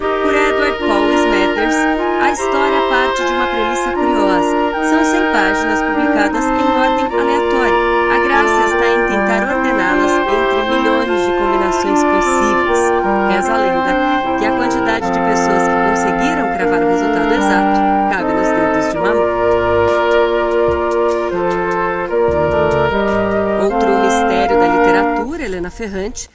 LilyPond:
<<
  \new Staff \with { instrumentName = "flute" } { \time 4/4 \tempo 4 = 76 dis''4 ais''4 g''8 gis''8 ais''4 | gis''4 ais''4 g''2 | a''4 ais''4. a''8 g''4~ | g''2 a''2 |
g''2. f''4~ | f''2 g''4 dis''4 | d''2. c''4 | d''4 dis''4 f''2 | }
  \new Staff \with { instrumentName = "oboe" } { \time 4/4 ais'2. c''4~ | c''4 ais'2. | c''4 d''2. | c''2. d''4~ |
d''8 ais'8 c''4. ais'8 a'4~ | a'4 ais'2 a'4 | ais'2. a'4 | ais'2 c''4 ais'4 | }
  \new Staff \with { instrumentName = "clarinet" } { \time 4/4 g'4 f'4 dis'8 f'8 g'4 | f'2 dis'2~ | dis'4 f'2. | e'8 f'8 g'8 e'8 f'2~ |
f'4. d'8 e'4 c'4~ | c'4 d'2 dis'4 | f'1~ | f'4 g'4 c'4 d'4 | }
  \new Staff \with { instrumentName = "bassoon" } { \time 4/4 dis'4 d'4 dis'4 e'4 | f'4 d'4 dis'4. d'8 | c'4 ais4. a8 ais8 g8 | c'8 d'8 e'8 c'8 f'8 e'8 d'8 c'8 |
ais8 g8 c'4 c4 f4~ | f4 ais8 a8 g4 c'4 | ais2. f4 | ais8 a8 g4 a4 ais4 | }
>>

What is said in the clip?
por Edward Paul Smathers, a história parte de uma premissa curiosa. São 100 páginas publicadas em ordem aleatória. A graça está em tentar ordená-las entre milhões de combinações possíveis. Reza a lenda que a quantidade de pessoas que conseguiram cravar o resultado exato cabe nos dedos de uma mão. Outro mistério da literatura, Helena Ferrante,